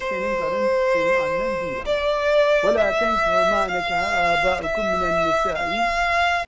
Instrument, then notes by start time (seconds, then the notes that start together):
violin
0.00 C5
1.85 D5
2.77 E5
3.68 F5
4.62 E5
5.54 F5